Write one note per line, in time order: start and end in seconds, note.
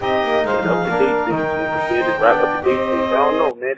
0.00 0.23 C4
0.00 0.88 D#4
0.00 0.44 G4
0.00 0.45 D#5
0.23 0.44 A#3
0.44 0.63 G#3
0.44 0.65 C5
0.44 1.33 F5
0.63 0.85 F3
0.63 0.87 G#4
0.88 1.31 A#3
0.88 1.30 D4
0.88 1.98 A#4
1.30 1.75 D#3
1.30 2.18 D#4
1.30 2.63 G5
1.77 2.20 D#4
1.98 2.20 C5
2.20 2.64 B3
2.20 2.62 D4
2.20 2.63 D5
2.62 3.51 C4
2.62 3.06 G4
2.62 3.51 C5
2.62 3.51 D#5
3.10 3.51 G#4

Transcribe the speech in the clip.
And up to date things, you understand? Just right up to date things. I don't know, man.